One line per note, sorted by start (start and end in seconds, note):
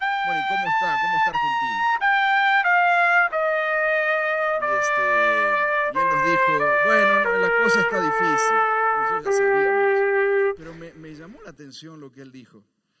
0.00 0.65 G5
0.65 1.31 A5
1.32 1.98 A#5
2.00 2.63 G5
2.63 3.29 F5
3.31 4.60 D#5
4.60 5.92 D5
5.94 6.59 C5
6.59 7.24 D5
7.24 7.90 A#4
7.91 9.23 A4
9.25 10.57 G4